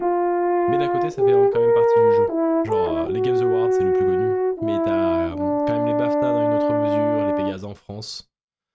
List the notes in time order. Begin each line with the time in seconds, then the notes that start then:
0.00 F4
1.17 G4
1.52 A#4
2.28 E4
2.68 A4
2.87 E4
3.05 F#4
4.57 E4
5.29 D4